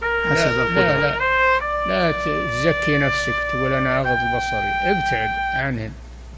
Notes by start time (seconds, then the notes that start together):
0.01 A#4
1.19 C5
1.60 D5
4.04 G5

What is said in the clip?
حسب لا القدرة؟ لا. لا لا تزكي نفسك تقول أنا أغض بصري ابتعد عنهن